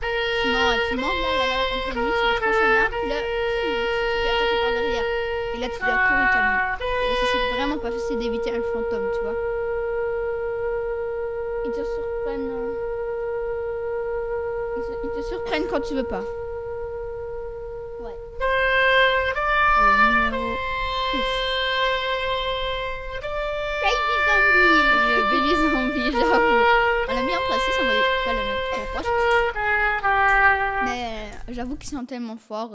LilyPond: \new Staff \with { instrumentName = "oboe" } { \time 4/4 \tempo 4 = 62 ais'4 c''4 ais'8 a'8 ais'4~ | ais'2 fis'4 b'4 | ais'1~ | ais'1~ |
ais'2. c''4 | d''4 c''2. | d''2. ais'4 | c''2 ais'8 gis'8 g'4 | }